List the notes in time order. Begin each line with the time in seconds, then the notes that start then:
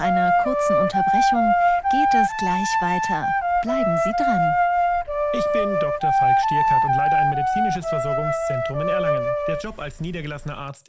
0.00 F5
0.44 D5
0.92 G5
1.34 F5
1.83 G5
2.27 A5
3.21 G5
3.41 F5
3.65 E5
4.11 F5
5.06 D5
5.99 G5
6.41 A5
6.87 G5
7.32 F#5
7.82 E5
8.73 D5